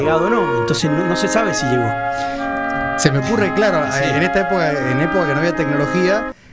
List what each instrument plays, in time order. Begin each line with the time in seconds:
0.00 bassoon A#3, clarinet F4, oboe A#4, flute C#5
0.80 bassoon C4, clarinet D#4, oboe G#4, flute D#5
1.56 bassoon C#4, clarinet C#4, flute F5
2.34 clarinet A#3, oboe G4
2.40 flute D#5
3.14 bassoon G#3, clarinet C4, oboe G#4
3.96 bassoon C#4, clarinet C#4, flute F5
4.72 clarinet D#4, oboe G4, flute D#5
5.52 bassoon C4, oboe G#4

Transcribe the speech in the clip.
llegado o no. Entonces no, no se sabe si llegó. Se me ocurre, claro, Sí. en esta época, en época que no había tecnología,